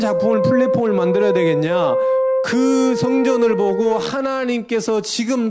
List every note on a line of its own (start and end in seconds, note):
0.00 0.83 C5
0.84 1.67 B4
1.67 2.49 C5
2.49 4.16 A#4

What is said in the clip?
작품을 플랫폼을 만들어야 되겠냐? 그 성전을 보고 하나님께서 지금